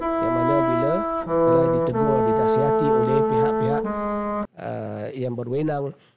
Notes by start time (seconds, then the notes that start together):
0.00 E4
1.25 E3
1.92 A3
3.83 G#3